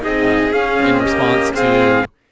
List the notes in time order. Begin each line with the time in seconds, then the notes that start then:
0.00 C4 D#4 G#4 D#5
0.52 C#4 F5
0.81 C4
1.00 G4 D#5
1.07 A#3
1.53 C4 G#4 F5